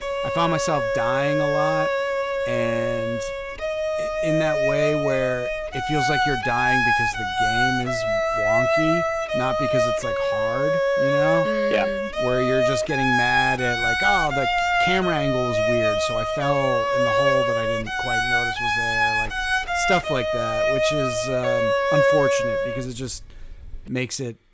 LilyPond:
\new Staff \with { instrumentName = "violin" } { \time 4/4 \tempo 4 = 84 cis''1~ | cis''4 dis''2. | fis''4 gis''4 fis''4 e''4~ | e''4 dis''4 cis''2~ |
cis''4 dis''4 gis''4 fis''4 | f''4 dis''2 cis''4~ | cis''4 fis''4 gis''4 fis''8 f''8 | dis''2 cis''2 | }